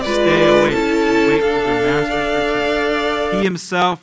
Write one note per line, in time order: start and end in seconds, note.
0.00 0.72 G#3
0.00 0.72 F4
0.00 0.70 B4
0.00 0.68 D5
0.70 1.40 C#4
0.70 1.40 E4
0.70 2.06 A4
0.70 1.38 A5
1.40 3.43 D4
1.40 2.09 D4
1.40 3.43 F5
2.09 3.43 A4
2.09 3.43 D5